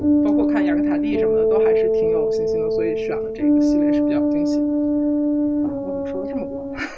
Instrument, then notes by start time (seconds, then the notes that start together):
tuba
0.00 D4
1.12 A3
3.39 D4
5.65 C#4